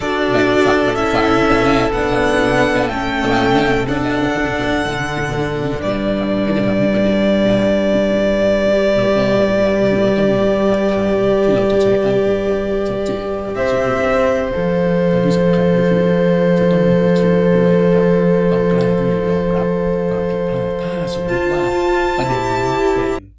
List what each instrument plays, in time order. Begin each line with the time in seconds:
0.00 cello D4, viola F#4, violin A4 D5
0.94 cello C#4, viola E4, violin E5
1.92 cello B3, viola D4, violin F#5
2.88 cello A3, viola C#4, violin G5
3.87 viola D4, cello D4, violin F#5
4.85 cello D3
5.79 cello G3, violin B4 D5
8.71 viola G4
13.54 cello C4, violin C5 E5
14.50 cello F3, viola A4, violin F5
21.27 viola F4, cello F4, violin A5
22.23 cello E4, viola G4